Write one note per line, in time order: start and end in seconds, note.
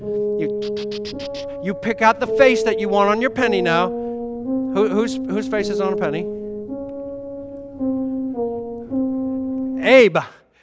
0.00 1.11 G#3
1.12 2.23 C#4
2.25 3.36 A3
3.37 4.44 A#3
4.44 5.56 C4
5.59 6.67 G#3
6.67 7.78 C#4
7.78 8.33 C4
8.33 8.89 A#3
8.89 10.01 C4